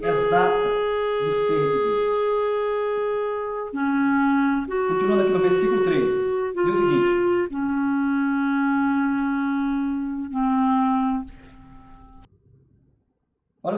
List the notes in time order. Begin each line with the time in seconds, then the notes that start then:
0.00 G#4
3.72 C#4
4.67 F#4
6.54 F4
7.49 C#4
10.30 C4